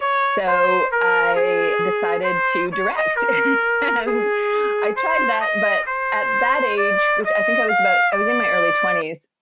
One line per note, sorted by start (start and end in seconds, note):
0.00 0.44 C#5
0.46 0.91 C5
0.91 1.35 A#4
1.35 2.22 G#4
2.22 2.68 C5
2.71 2.94 C#5
2.95 3.16 D#5
3.16 4.06 A#4
4.06 4.96 G#4
4.96 5.40 C5
5.40 5.85 D#5
5.86 6.76 C5
6.76 7.22 D5
7.24 7.68 D#5
7.68 8.11 F5
8.11 9.02 D5